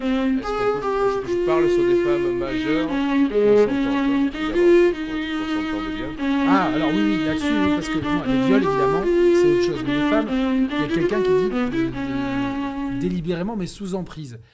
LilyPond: \new Staff \with { instrumentName = "viola" } { \time 4/4 \tempo 4 = 146 c'4 gis'4 g'4 f'4~ | f'2 dis'4 cis'4 | gis4 cis'4. dis'8 f'4 | dis'2. cis'4 |
dis'2 d'4 dis'8 d'8 | c'4 g'4 f'4.~ f'16 dis'16 | d'4 c'4 d'8 e'16 f'16 fis'4 | b8 e'8 cis'2. | }